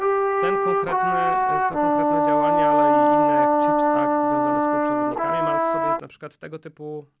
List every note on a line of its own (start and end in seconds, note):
0.00 0.86 G4
0.91 1.73 F#4
1.73 5.15 D4
5.17 6.00 E4